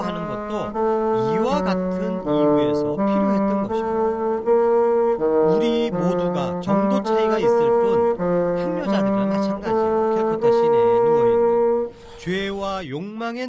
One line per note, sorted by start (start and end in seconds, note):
0.00 0.72 G#3
0.72 1.46 A3
1.49 2.24 F#3
2.24 2.96 D3
2.96 3.67 G3
3.67 4.41 A3
4.44 5.17 A#3
5.17 5.90 D#3
5.90 6.64 F3
6.65 7.02 G3
7.03 7.40 A3
7.40 8.14 A#3
8.18 8.84 F3
8.84 9.58 G3
9.64 10.38 A3
10.40 11.89 A#3